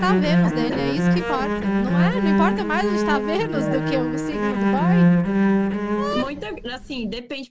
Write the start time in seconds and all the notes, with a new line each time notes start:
0.00 F#3
0.25 F3
0.48 D#3
0.75 C#3
0.96 F3
1.17 A#3
1.38 G#3
1.64 G3
1.89 F3
2.11 G3
2.59 G#3
3.39 D#3
4.31 G#3
4.54 G3
4.78 F3
5.24 G3
5.72 G#3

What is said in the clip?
tá a Vênus dele. É isso que importa. Não, é? Não importa mais onde tá a Vênus do que o signo do boy? Muita, assim, depende